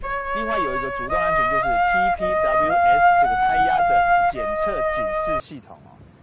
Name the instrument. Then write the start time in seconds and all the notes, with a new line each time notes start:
flute
0.02 C#5
1.08 D#5
1.62 F5
2.18 D#5
2.69 F5
3.23 F#5
3.77 F5
4.34 D#5